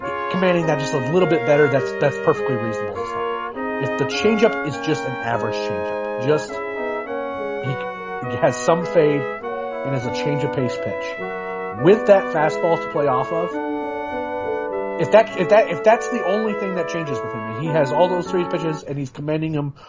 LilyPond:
<<
  \new Staff \with { instrumentName = "trumpet" } { \time 4/4 \tempo 4 = 102 cis''4 dis''4 f''4 dis''4~ | dis''4 cis''4 dis''4 f''4 | g''4 gis''2 e''4 | fis''2 dis''4 e''4 |
fis''2 e''2 | d''4 e''4 cis''4 fis''4~ | fis''4 e''2 d''4 | e''8 d''8 cis''4 b'4 a'4 | }
  \new Staff \with { instrumentName = "horn" } { \time 4/4 gis'2 cis''2 | c''4 ais'4 gis'2 | ais'4 c''2 gis'4 | cis''4 b'8 ais'8 b'2 |
cis''4 b'2 ais'4 | b'2 a'2 | b'2 a'4 b'4~ | b'4 a'4 fis'2 | }
  \new Staff \with { instrumentName = "trombone" } { \time 4/4 f'4 dis'4 ais'2 | gis'4 f'4 dis'4 cis'4~ | cis'4 dis'2 e'8 dis'8 | cis'4 fis'2 gis'4 |
fis'8 e'8 d'4 e'4 fis'4~ | fis'4 e'2 d'4~ | d'2 cis'4 fis'4 | e'2 d'4 cis'4 | }
  \new Staff \with { instrumentName = "tuba" } { \time 4/4 cis'4 c'4 ais4 g4 | gis4 ais4 c'4 cis'4 | ais4 gis2 cis'8 b8 | ais8 gis8 fis4 b4 gis4 |
ais4 b4 cis'4 fis4 | b4 gis4 a4 d'8 cis'8 | b8 a8 g4 a2 | gis4 a4 b4 fis4 | }
>>